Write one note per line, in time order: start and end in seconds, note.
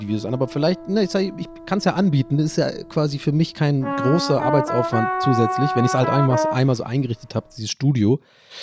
0.00 3.82 E4
3.82 4.36 C#4
4.40 4.67 D4
4.67 4.92 E4
4.92 6.01 F#4
6.02 6.30 E4
6.30 6.58 D#4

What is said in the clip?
die Videos an. Aber vielleicht, ne, ich, ich kann es ja anbieten. Das ist ja quasi für mich kein großer Arbeitsaufwand zusätzlich, wenn ich es halt einmal, einmal so eingerichtet habe, dieses Studio.